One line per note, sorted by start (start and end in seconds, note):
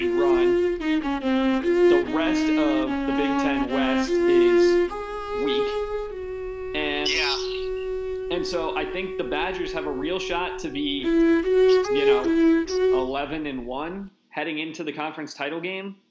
0.00 0.80 F4
0.80 1.01 D#4
1.02 1.21 C#4
1.21 1.62 C4
1.63 2.04 F4
2.07 2.86 D#4
2.86 3.68 C#4
3.68 4.07 C4
4.07 4.88 F4
4.89 6.11 G#4
6.11 11.00 F#4
11.03 11.43 E4
11.43 11.84 F#4
11.84 12.24 G#4
12.24 12.65 E4
12.68 13.08 F#4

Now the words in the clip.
he run. The rest of the Big Ten West is weak, and Yeah. and so I think the Badgers have a real shot to be, you know, eleven and one heading into the conference title game.